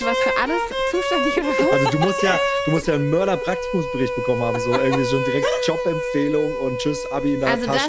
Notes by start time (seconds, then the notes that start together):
0.00 C5
0.46 A#4
0.71 C5
0.93 C#5
1.42 C5
1.88 C#5
2.84 B4